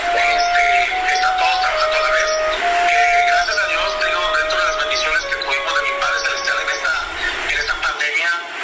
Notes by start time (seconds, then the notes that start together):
0.00 F5
0.88 F#5
1.70 D#5
2.60 F5
3.47 D#5
5.21 C#5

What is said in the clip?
Wow. Este, están todos trabajando a la vez. Eh, gracias a Dios, digo, dentro de las bendiciones que tuvimos de mi Padre Celestial en esta, en esta pandemia,